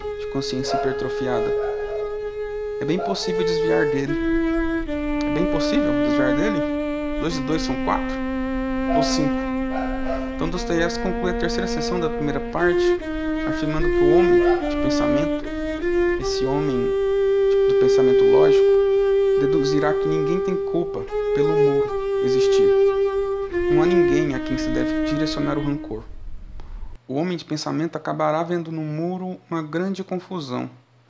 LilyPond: \new Staff \with { instrumentName = "viola" } { \time 4/4 \tempo 4 = 74 gis'1 | a'4 e'4 d'2~ | d'4 c'2.~ | c'4 ais2~ ais8 f'8 |
dis'4 f'4 d'4 dis'8 f'8 | g'1~ | g'2 gis'4 g'4~ | g'4 f'4 dis'2 | }